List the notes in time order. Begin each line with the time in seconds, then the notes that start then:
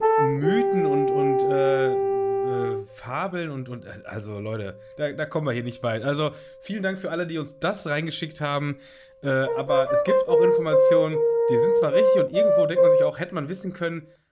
0.00 A4
0.42 G4
2.86 C5
9.45 A#4
9.67 C5
9.86 D5
10.06 C5
10.28 A#4
10.69 C5
11.11 A#4
11.90 C5
12.33 D5
12.74 C5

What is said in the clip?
Mythen und, und äh, äh, Fabeln und, und also Leute, da, da kommen wir hier nicht weit. Also vielen Dank für alle, die uns das reingeschickt haben. Äh, aber es gibt auch Informationen, die sind zwar richtig und irgendwo denkt man sich auch, hätte man wissen können,